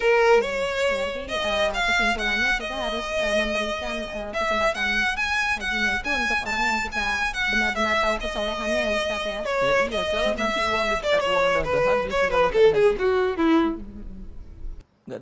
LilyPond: \new Staff \with { instrumentName = "violin" } { \time 4/4 \tempo 4 = 139 ais'4 cis''2 dis''4 | f''4 fis''4 dis''2~ | dis''2 e''4 fis''4 | gis''4 fis''4 gis''4 a''4 |
gis''4 fis''4 e''4 dis''4~ | dis''2 cis''4 dis''4 | e''4. d''8 cis''4 b'4 | cis''8 b'8 a'8 gis'8 fis'4 e'4 | }